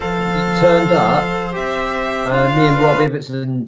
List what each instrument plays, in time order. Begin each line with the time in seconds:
0.00 cello F3, trombone A4, viola C5, violin F5
1.52 cello C4, trombone G4, violin E5
2.29 cello D4, trombone F4, violin F5
2.71 viola B4